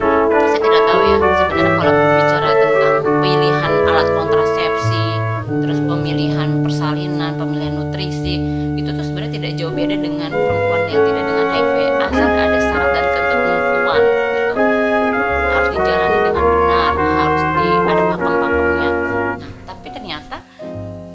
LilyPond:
<<
  \new Staff \with { instrumentName = "trumpet" } { \time 4/4 \tempo 4 = 99 a'8 b'8 cis''4 d''8 e''8 fis''4 | e''4 d''2 cis''4~ | cis''4 fis''2.~ | fis''1~ |
fis''4 f''4 fis''2 | gis''4 f''2 fis''4 | gis''4 f''4 dis''4 cis''4 | c''2 ais'2 | }
  \new Staff \with { instrumentName = "horn" } { \time 4/4 e'4 a'4~ a'16 d''16 cis''8 d''4 | cis''4 a'4 b'4 a'4~ | a'1~ | a'1~ |
a'4 b'4 a'4 cis''4 | dis''4 cis''2. | dis''4 cis''8 c''8 ais'2~ | ais'4 a'4 f'2 | }
  \new Staff \with { instrumentName = "trombone" } { \time 4/4 cis'8 d'8 e'4 fis'8 g'8 a'4~ | a'8 g'8 fis'4 e'2~ | e'4 d'2.~ | d'1~ |
d'2 cis'2 | gis'2. ais'4 | gis'2 fis'4 f'4 | fis'4 f'8 dis'8 cis'2 | }
  \new Staff \with { instrumentName = "tuba" } { \time 4/4 a4. g8 fis8 e8 d4 | a4 d4 gis4 a4 | a,4 d2.~ | d1 |
d'4 gis4 a4 ais4 | c'4 cis'4 b4 ais4 | c'4 cis'4 fis8 gis8 ais4 | dis4 f4 ais2 | }
>>